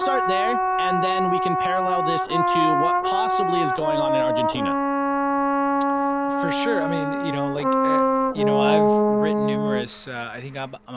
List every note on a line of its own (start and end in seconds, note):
0.00 2.28 F#4
2.29 3.02 F4
3.02 3.78 F#4
3.79 4.54 D#4
4.54 7.58 C#4
7.61 8.34 C4
8.34 9.86 G#3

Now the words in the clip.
start there and then we can parallel this into what possibly is going on in Argentina. For sure. I mean, you know, like, uh, you know, I've written numerous. Uh, I think I'm I'm